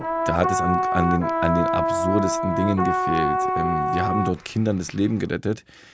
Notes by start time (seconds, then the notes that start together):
0.00 E4
0.42 F#4
1.21 E4
2.77 F#4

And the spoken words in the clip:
da hat es an, an, den, an den absurdesten Dingen gefehlt. Ähm, wir haben dort Kindern das Leben gerettet,